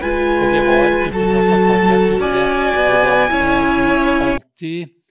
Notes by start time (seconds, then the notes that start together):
0.00 G#3 F4 B4 G#5
1.11 F#3 F#4 A4 A5
2.18 C#4 D5 G#5
2.75 B3
3.29 C#4 E4 C#5